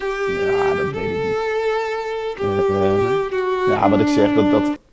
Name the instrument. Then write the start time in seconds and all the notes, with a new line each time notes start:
violin
0.00 G4
0.93 A4
2.37 G4
3.31 F#4
3.81 D4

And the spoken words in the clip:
Ja, dat weet ik niet. Eh, Nee? Ja, wat ik zeg, dat, dat,